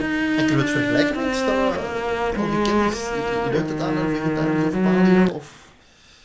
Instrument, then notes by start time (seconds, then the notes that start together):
cello
0.00 D#4
0.58 D4
1.14 C4
1.75 A#3
2.36 G#3
2.93 A#3
3.56 D#3
4.72 F#3